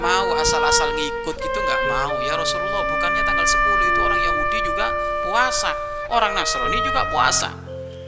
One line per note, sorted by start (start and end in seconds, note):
0.00 1.35 A#4
1.39 2.07 C5
2.07 6.09 D5
6.09 7.44 D#5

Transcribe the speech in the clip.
mau asal-asal ngikut gitu nggak mau ya Rasulullah. Bukannya tanggal 10 itu orang Yahudi juga puasa, orang Nasrani juga puasa.